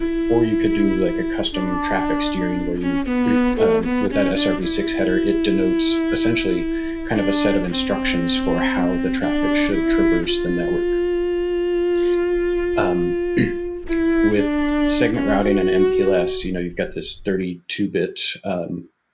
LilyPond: \new Staff \with { instrumentName = "viola" } { \time 4/4 \tempo 4 = 117 e'2. d'4~ | d'4. cis'8 b4 a8 b8 | cis'8 d'8 e'2.~ | e'2 d'4 c'4~ |
c'2 d'4 e'4 | f'1~ | f'2. e'4 | d'4. cis'8 fis'2 | }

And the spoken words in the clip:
Or you could do like a custom traffic steering where you, um, with that SRv6 header, it denotes essentially kind of a set of instructions for how the traffic should traverse the network. Um, with segment routing and MPLS, you know, you've got this 32-bit um,